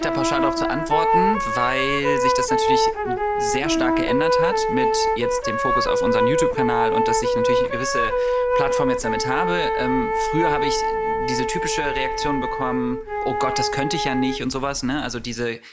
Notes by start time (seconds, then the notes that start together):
0.00 E4
0.89 A4
1.33 C#5
2.02 B4
2.48 A4
2.94 G#4
3.04 F#4
3.16 G#4
3.63 E4
4.06 B4
4.51 A4
5.19 B4
5.42 C#5
5.85 B4
6.55 A4
7.22 B4
7.69 C#5
8.09 B4
9.02 A4
13.06 G#4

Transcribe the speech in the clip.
da pauschal darauf zu antworten, weil sich das natürlich sehr stark geändert hat mit jetzt dem Fokus auf unseren YouTube-Kanal und dass ich natürlich eine gewisse Plattform jetzt damit habe. Ähm, früher habe ich diese typische Reaktion bekommen, oh Gott, das könnte ich ja nicht und sowas, ne? Also diese,